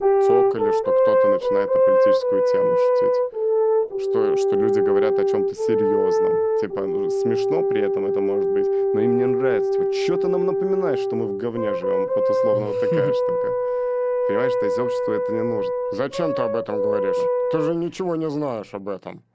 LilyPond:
\new Staff \with { instrumentName = "horn" } { \time 4/4 \tempo 4 = 108 g'4 a'8 c''4 b'8 c''4 | b'2 a'4 g'4~ | g'2 a'2 | g'1~ |
g'1~ | g'8. c''8 b'8 c''4 b'4~ b'16~ | b'1~ | b'4 cis''4 b'2 | }